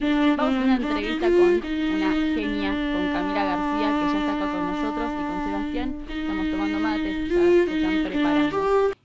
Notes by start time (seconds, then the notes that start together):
0.00 D4
0.38 C4
0.82 D4
1.02 D#4
1.20 F4
1.63 D#4
2.41 D4
6.08 D#4
7.30 F4
7.67 D#4
8.13 D4
8.51 G4